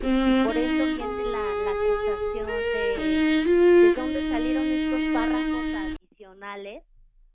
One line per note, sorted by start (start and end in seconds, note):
0.02 0.48 C4
0.48 0.98 D#4
1.00 2.48 G#4
2.48 2.97 A#4
2.97 3.45 D#4
3.45 3.94 F4
3.96 5.94 D#4